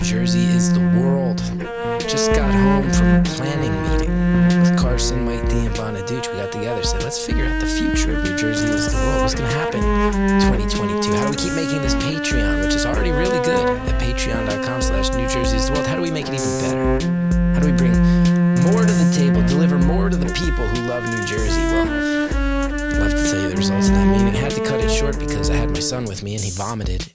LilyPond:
\new Staff \with { instrumentName = "cello" } { \time 4/4 \tempo 4 = 74 f2 ais8 a8 g8 f8 | dis4 f4 ais,4 ais4~ | ais4 dis'4 d'4 c'8 ais8 | gis8 g8 gis4 cis'4 d'4 |
b4 c'2. | c4 f2.~ | f4 f'4. e'8 d'8 cis'8 | d'4 g4 a4 d4 | }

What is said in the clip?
Jersey is the World. Just got home from a planning meeting with Carson, Mike D, and Bonaduce. We got together, said, let's figure out the future of New Jersey is the world. What's going to happen 2022? How do we keep making this Patreon, which is already really good at patreon.com slash New Jersey is the world? How do we make it even better? How do we bring more to the table, deliver more to the people who love New Jersey? Well, love to tell you the results of that meeting. Had to cut it short because I had my son with me and he vomited